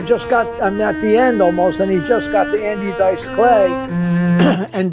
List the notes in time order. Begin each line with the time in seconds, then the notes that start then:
0.00 A#3
0.62 D#4
1.93 D4
2.58 A#3
3.24 C4
3.89 F3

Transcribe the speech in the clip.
just got, I'm at the end almost, and he just got to Andrew Dice Clay, and